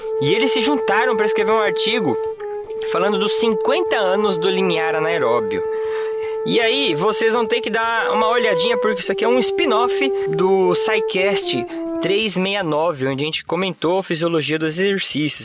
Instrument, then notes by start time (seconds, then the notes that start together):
horn
0.00 A4
2.37 G#4
2.66 A4
7.95 B4
9.03 G4
10.61 A4
11.14 G4
11.41 F4
11.67 E4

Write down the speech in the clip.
E eles se juntaram para escrever um artigo falando dos 50 anos do limiar anaeróbio. E aí, vocês vão ter que dar uma olhadinha, porque isso aqui é um spin-off do SciCast 369, onde a gente comentou a fisiologia do exercício.